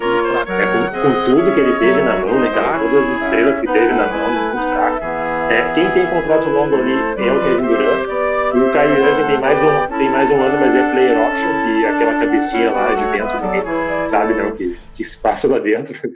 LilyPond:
<<
  \new Staff \with { instrumentName = "flute" } { \time 4/4 \tempo 4 = 132 cis''4 fis''2 e''8 dis''8 | e''4 dis''4 cis''4 e''4 | fis''4 gis''4 fis''8. e''4~ e''16~ | e''4.~ e''16 b'4 c''4 d''16~ |
d''8. e''4 d''4 e''4 fis''16~ | fis''8. g''4 a''4 fis''4~ fis''16~ | fis''8. a''2~ a''16 fis''4~ | fis''4 e''8 d''8 cis''8 d''8 cis''4 | }
  \new Staff \with { instrumentName = "oboe" } { \time 4/4 ais'8 c''8 cis''4 dis''4 cis''4~ | cis''4 c''4 gis'2 | b'2~ b'8 a'8 gis'4~ | gis'2~ gis'8. a'4 b'16~ |
b'8. c''4 d''4 c''4~ c''16~ | c''8. d''4 a'2~ a'16~ | a'1 | d''8 cis''8 b'8 a'8 gis'4 a'4 | }
  \new Staff \with { instrumentName = "clarinet" } { \time 4/4 f'4 ais'4 gis'2 | a'8 fis'8 dis'8 e'16 fis'16 e'2 | dis'4 e'4 dis'4 b4~ | b4.~ b16 e'2 f'16~ |
f'8. g'2. a'16~ | a'8. g'4 e'4 d'4~ d'16~ | d'4 e'4 d'4. e'8 | fis'4 b4 e'2 | }
  \new Staff \with { instrumentName = "bassoon" } { \time 4/4 ais4 fis4 c'4 cis'4 | fis4 gis4 cis4 cis'4 | b8 a8 gis8 a8 b4 e4~ | e2~ e8. a4 g16~ |
g16 f8 c'4 b4 c'4 b16~ | b16 a8 b4 cis'4 d'4~ d'16~ | d'8. cis'4~ cis'16 d'4. cis'8 | b8 a8 gis8 fis8 e4 a4 | }
>>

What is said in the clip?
Muito fraco. né, muito com, fraco. com tudo que ele teve na mão, né, cara? Fraco, Todas as fraco. estrelas que teve na mão, muito fraco. É, quem tem contrato longo ali é o Kevin Durant. O Kyrie Irving tem mais, um, tem mais um ano, mas é player option, e aquela cabecinha lá de vento, ninguém sabe né, o que, que se passa lá dentro.